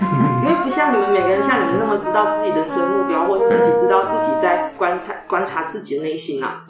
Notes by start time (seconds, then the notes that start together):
0.00 F4
0.68 F#4
1.33 C#4
2.01 D#4
2.68 C#4
3.37 A#3
4.04 D#4